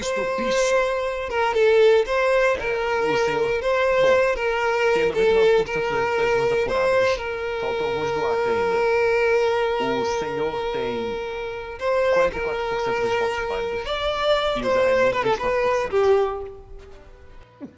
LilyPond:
\new Staff \with { instrumentName = "violin" } { \time 4/4 \tempo 4 = 117 c''2~ c''8 ais'8 a'4 | c''4 ais'2 c''4~ | c''8 ais'4. a'4 ais'4~ | ais'4 c''4 ais'2~ |
ais'1~ | ais'2. c''4 | ais'2. d''4~ | d''8 c''4 b'16 a'16 b'4 g'4 | }